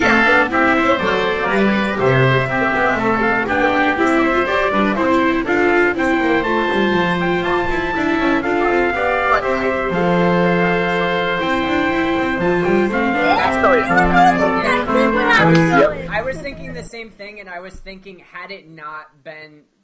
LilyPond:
<<
  \new Staff \with { instrumentName = "trumpet" } { \time 4/4 \tempo 4 = 121 f''4 e''4 d''2 | e''2~ e''8 f''8 g''4 | e''4 d''4 c''4 f''4 | g''4 a''4. g''8 a''4~ |
a''4 f''2 e''4 | f''2. g''4~ | g''4 a''8 g''8 f''4 e''4 | d''2 c''4 b'4 | }
  \new Staff \with { instrumentName = "oboe" } { \time 4/4 a'4 g'8 c''4. b'4 | c''4 g'4 a'4 g'4~ | g'8 c''4 b'8 c''4 a'4 | c''1 |
e''4 a'4 d''4 c''4~ | c''1~ | c''2. g'4 | a'8 gis'8 a'8 b'8 e'8 fis'8 gis'4 | }
  \new Staff \with { instrumentName = "viola" } { \time 4/4 c'8 d'8 e'4 a'4 g'4~ | g'4 c'2 d'4 | e'8. f'16 g'8 d'8 e'4 f'4 | e'4 f'2. |
e'4 f'4 g'2 | a'2. e'4~ | e'4 f'4 c'8 d'8 c'4~ | c'4. b8 c'8 d'8 e'4 | }
  \new Staff \with { instrumentName = "double bass" } { \time 4/4 a8 b8 c'4 fis4 g4 | c4 c'8 b8 a4 b4 | c'4 g'8 g8 c'4 d'4 | c'8 ais8 a8 g8 f4 f'8 e'8 |
d'8 cis'8 d'8 c'8 b4 c'4 | f2. c'8 d'8 | e'8 c'8 f8 g8 a8 b8 c'4 | f4 fis8 gis8 a4 e4 | }
>>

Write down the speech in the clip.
Yeah, I mean, there's, There's build up. reason There's reason there. There's that. build up. I don't feel like it was something where like you're watching it and then it looks like a subliminal message just like dropped in, like, "Hey, guy, what the fuck." But I really think that that was something that was set in there to set up for a sequel. That's, Oh, yeah, you were going absolutely. the exact same way I I was was- Yep. going. I was thinking the same thing, and I was thinking had it not been